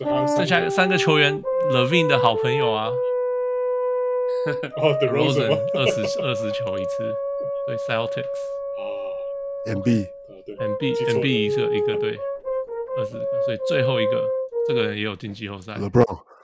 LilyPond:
\new Staff \with { instrumentName = "horn" } { \time 4/4 \tempo 4 = 128 d'4 g'2 c''4 | b'4 a'4 b'2~ | b'2 dis''4 cis''4~ | cis''1~ |
cis''1~ | cis''2~ cis''8 c''8 ais'4 | gis'2 cis''8 c''8 ais'8 c''8 | cis''4 c''2 ais'4 | }